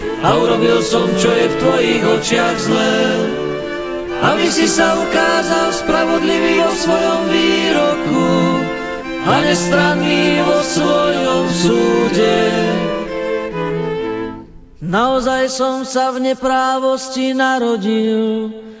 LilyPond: <<
  \new Staff \with { instrumentName = "violin" } { \time 4/4 \tempo 4 = 133 a'8 b'8 cis''4 d''4 e''4 | fis''4 e''2 d''4~ | d''4 g''2 f''8 g''8~ | g''2 a''2 |
g''4. f''2~ f''8 | g''4 a''4 g''2~ | g''4 a''4 g''4 e''4 | d''4 c''4 b'8 a'4. | }
  \new Staff \with { instrumentName = "violin" } { \time 4/4 e'4 a'2.~ | a'1~ | a'4 d''4 g'4 c''4 | d''4 c''2 d''4~ |
d''4 c''2.~ | c''1~ | c''2 b'4 g'8 a'8 | b'4 a'4 gis'4 e'4 | }
  \new Staff \with { instrumentName = "viola" } { \time 4/4 cis'8 d'8 e'4 fis'4 e'4 | d'4 cis'2 fis'4 | f'2 e'4 f'4~ | f'4 e'4 f'2~ |
f'4 e'4 a'2 | e'4 f'4 e'2~ | e'4 f'8 e'8 d'4 e'4~ | e'2 d'8 c'4. | }
  \new Staff \with { instrumentName = "cello" } { \time 4/4 a2 fis4 cis4 | d4 a2 d4 | d'8 c'8 b8 a8 ais8 g8 a4 | ais4 c'4 f'8 e'8 d'8 c'8 |
ais4 c'4 f4 f'4 | c'4 f4 c'2~ | c'4 f4 g4 c'4 | gis4 a4 e4 a,4 | }
>>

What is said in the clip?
a urobil som, čo je v tvojich očiach zlé. Aby si sa ukázal spravodlivý vo svojom výroku a nestranný vo svojom súde. Naozaj som sa v neprávosti narodil